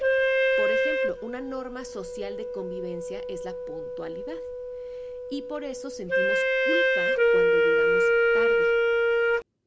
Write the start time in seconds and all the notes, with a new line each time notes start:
0.00 C5
1.11 B4
6.09 C5
7.17 A#4